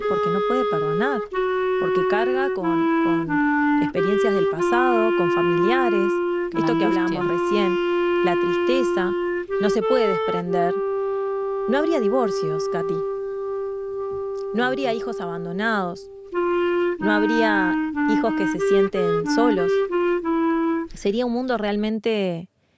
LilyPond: \new Staff \with { instrumentName = "clarinet" } { \time 4/4 \tempo 4 = 92 gis'2 fis'2 | e'4 d'4 g'4 f'4~ | f'2 e'4 f'4~ | f'2~ f'8 g'8 a'4 |
g'1~ | g'1~ | g'4 f'4 dis'4. d'8 | dis'8 g'8 gis'8 d'8 g'8 f'8 e'4 | }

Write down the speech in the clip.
porque no puede perdonar? Porque carga con, con experiencias del pasado, con familiares, Con esto que hablábamos recién, la tristeza, no se puede desprender. No habría divorcios, Katy. No habría hijos abandonados. No habría hijos que se sienten solos. Sería un mundo realmente